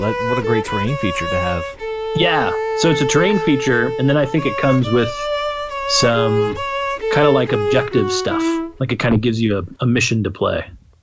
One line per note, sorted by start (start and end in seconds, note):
0.00 0.42 B4
0.42 0.64 A4
0.66 0.86 B4
0.86 1.74 C#5
1.79 4.37 A4
4.37 4.81 C#5
4.83 5.69 D5
5.69 6.13 C#5
6.13 6.55 G#4
6.55 6.99 C#5
7.01 7.44 A4
7.47 7.90 G#4
7.91 8.29 F#4
8.29 8.73 E4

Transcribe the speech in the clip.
That what a great terrain feature to have. Yeah. So it's a terrain feature, and then I think it comes with some kind of like objective stuff. Like it kind of gives you a, a mission to play,